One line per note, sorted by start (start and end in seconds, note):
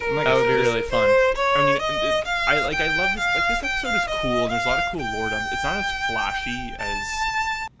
0.00 0.89 A#4
0.89 1.35 C5
1.35 1.79 C#5
1.79 2.24 D#5
2.24 2.69 F5
2.72 3.16 G5
3.16 3.62 F5
3.63 3.84 G5
3.84 4.07 F5
4.07 4.49 D#5
4.49 4.94 F5
4.98 6.78 G5
6.78 7.68 A5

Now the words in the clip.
And like That I would said, be this- really fun. I mean, I like I love this. Like this episode is cool, and there's a lot of cool lore. dump. It's not as flashy as